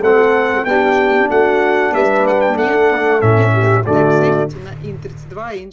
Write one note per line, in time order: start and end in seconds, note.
0.00 0.64 A3
0.00 0.66 C4
0.00 0.64 A4
0.00 0.64 F#5
0.64 1.28 B3
0.64 3.20 D4
0.64 1.29 G4
0.64 1.28 G5
1.29 1.93 A3
1.29 1.93 F#4
1.29 1.94 F#5
1.93 2.56 G3
1.93 2.55 B4
1.93 2.26 E5
2.27 2.40 F#5
2.40 2.56 G5
2.55 3.20 A3
2.55 3.51 A4
2.55 3.21 F#5
3.20 3.85 A2
3.20 3.84 C#4
3.20 3.85 E5
3.53 3.85 G4
3.85 4.51 D3
3.85 4.49 A3
3.85 4.50 F#4
3.85 4.49 D5